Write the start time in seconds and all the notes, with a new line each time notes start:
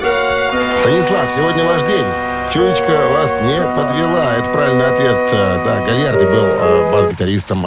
0.00 A#3 F#4 C#5 F#5
0.51 B3 B4 D#5
2.54 A#3 C#5
3.57 B3 B4 D#5
6.09 G3 A#4 C#5
6.58 G#3 G#4 B4